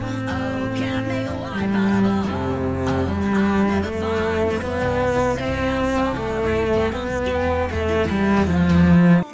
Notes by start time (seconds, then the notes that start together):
0.01 C4
1.51 G3
2.30 C3
3.07 G3
3.84 A3
4.61 B3
5.39 C4
6.16 A3
6.92 B3
7.70 A3
8.09 G3
8.47 F3